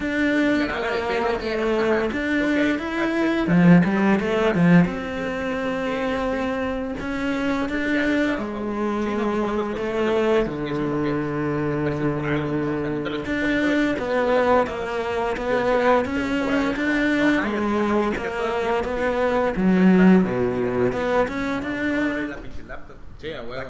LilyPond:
\new Staff \with { instrumentName = "cello" } { \time 4/4 \tempo 4 = 86 d'4 ais4 a4 d'4 | e'4 f8 g8 a8 f8 c'4~ | c'2 cis'4 d'4 | gis2 a4 d4~ |
d2. d'4 | b4 ais4 b4 cis'4 | d'4 gis4 ais4 b4 | fis4 b,4 b8 cis'8 d'4 | }